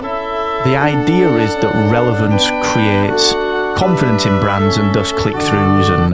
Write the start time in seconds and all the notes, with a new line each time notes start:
0.00 C#4 E4 A4 E5
0.80 D4 F#5
1.54 C#4
2.30 B3 B4 G5
3.07 A3 F#4 F#5
3.80 G3 B4 E5
4.57 A3 C#4 A4
5.32 D3 F#4 D5